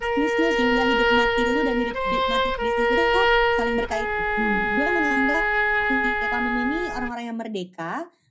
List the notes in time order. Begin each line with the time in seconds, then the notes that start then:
0.00 A#4
1.94 C5
2.58 A#4
3.89 G#4